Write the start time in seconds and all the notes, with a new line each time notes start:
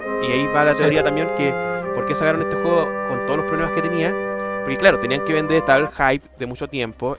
0.00 G#3 C4 C5 D#5
0.91 G3 G#4 F5
1.39 F3
1.81 G3 G4 D5
2.29 B4
5.46 F4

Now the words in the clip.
Y ahí va la teoría también que, ¿por qué sacaron este juego con todos los problemas que tenía? Porque claro, tenían que vender, estaba el hype de mucho tiempo.